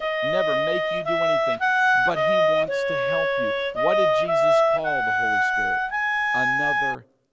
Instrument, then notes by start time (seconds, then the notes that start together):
clarinet
0.00 D#5
1.04 E5
1.59 F#5
2.13 D#5
2.67 C#5
3.75 D#5
4.26 E5
4.83 F#5
5.90 G#5